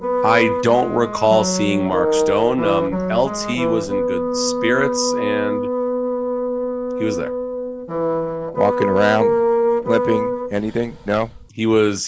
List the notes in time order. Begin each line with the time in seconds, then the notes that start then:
0.00 B3
0.65 G#3
1.29 F#3
1.90 D#3
2.57 E3
2.91 F#3
3.24 G#3
3.55 E3
3.86 B3
7.87 E3
8.54 B3
9.18 A#3
9.83 B3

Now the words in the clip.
I don't recall seeing Mark Stone. Um, LT was in good spirits and he was there, walking around, limping, anything? No, he was.